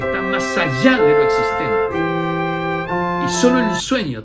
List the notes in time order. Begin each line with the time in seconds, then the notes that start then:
0.00 C4 G4 C5 E5
0.94 A3 A4 F5
1.90 E3 G4 G5
2.87 F3 F4 A5
3.33 E4